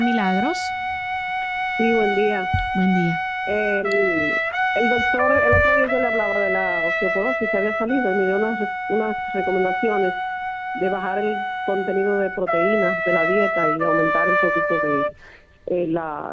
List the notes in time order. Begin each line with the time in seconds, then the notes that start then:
0.00 F#5
3.84 E5
4.52 F#5
5.18 D5
5.87 E5
7.87 F#5
12.46 E5
13.79 D5